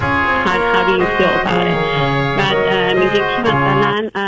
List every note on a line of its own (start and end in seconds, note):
0.00 0.23 C#4
0.00 0.96 F4
0.00 0.47 G#4
0.00 0.98 C#5
0.24 0.49 C4
0.50 0.99 A#3
0.50 0.99 A#4
0.98 1.22 G#3
0.98 1.47 F#4
0.98 1.45 C5
0.98 1.47 D#5
1.22 1.47 F#3
1.45 1.72 F3
1.45 2.47 G#4
1.45 2.93 C#5
1.45 2.46 F5
1.72 1.96 D#3
1.96 2.42 C#3
2.42 2.91 F#3
2.48 2.96 A#4
2.48 3.44 D#5
2.95 3.46 G#3
2.95 3.18 G#4
2.95 3.44 C5
3.18 3.43 F#4
3.44 3.93 C#3
3.44 3.93 F4
3.44 3.93 G#4
3.44 3.93 C#5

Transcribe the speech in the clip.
how, how do you feel about it? بعد میگه که مثلا